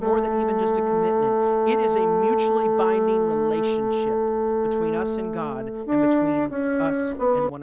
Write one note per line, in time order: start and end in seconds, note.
0.00 5.85 A3
5.85 6.50 D4
6.50 7.15 C#4
7.18 7.49 B3